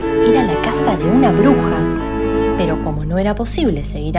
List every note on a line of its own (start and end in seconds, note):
0.00 0.50 C#3
0.00 0.49 E4
0.00 0.49 A4
0.00 0.98 A4
0.50 0.99 D3
0.50 0.74 D4
0.50 1.00 F#4
0.74 0.98 C#4
0.98 1.98 E3
0.98 1.98 B3
0.98 2.95 E4
0.98 1.97 G#4
1.97 2.97 A2
1.97 2.97 C#4
1.97 2.95 A4